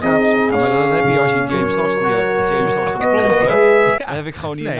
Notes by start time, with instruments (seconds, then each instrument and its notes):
0.00 tuba C4, trombone D#4, horn G#4, trumpet D#5
0.51 tuba C#4, trombone C#4, trumpet F5
1.04 tuba C#3
1.49 tuba F#3, horn A#4, trumpet C#5
2.03 trombone F#4
2.99 tuba B3, horn B4, trumpet D#5
3.25 tuba A#3
3.47 tuba G#3, trombone G#4, trumpet E5